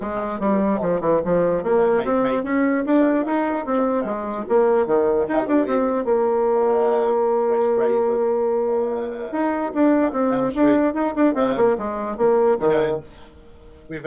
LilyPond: \new Staff \with { instrumentName = "bassoon" } { \time 4/4 \tempo 4 = 148 gis4 g4 f8 e8 f4 | ais4 c'4 cis'4 d'4 | dis'4 c'4 gis4 ais4 | dis4 dis'8 d'8 c'4 ais4~ |
ais1~ | ais2. dis'4 | d'4 c'4 d'4 dis'8 d'8 | c'8 ais8 gis4 ais4 dis4 | }